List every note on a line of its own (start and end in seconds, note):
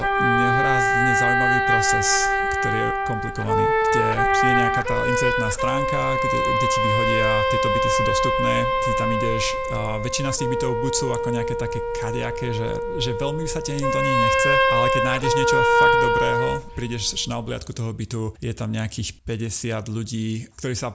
0.00 3.45 G4
3.47 4.15 A4
4.15 4.84 G4
4.85 5.54 B4
5.57 10.37 C5
10.37 13.82 A#4
13.82 15.19 C5
15.22 16.60 A#4